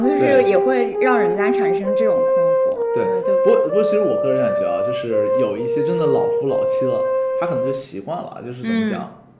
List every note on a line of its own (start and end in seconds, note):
0.01 0.92 G4
0.92 1.35 G#4
1.35 1.81 G4
1.83 2.76 C5
2.76 3.22 A#4
3.22 3.68 C5
3.68 5.07 D5
5.09 5.55 C5
5.56 6.47 A#4
6.47 7.85 C5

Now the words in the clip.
就是也会让人家产生这种困惑。对，就不过不过，其实我个人感觉啊，就是有一些真的老夫老妻了，他可能就习惯了，就是怎么讲，